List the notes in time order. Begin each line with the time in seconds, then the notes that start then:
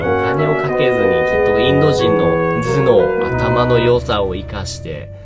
0.00 A#3 C#4 F#4 F#5
0.37 E5
0.68 B3 D#5
0.97 A#3
1.30 G#3 G#4
1.66 F#3
1.98 E3 C#5
2.62 F#3 A#3 F#4
2.98 B4
3.29 B2 D#4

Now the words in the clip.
お金をかけずに、きっとインド人の頭脳、頭の良さを活かして、